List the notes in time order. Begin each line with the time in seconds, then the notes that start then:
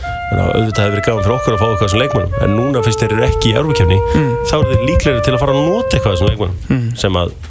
0.00 F5
0.70 E5
1.14 D5
2.28 C#5
2.74 A4
3.65 A#4
4.57 C5
5.02 D5
5.44 C5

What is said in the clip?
Menna, auðvitað hefur verið gaman fyrir okkur að fá eitthvað þessum leikmennum en núna fyrst þeir eru ekki í erfukefni þá eru þeir líklegri til að fara að nota eitthvað þessum leikmennum sem að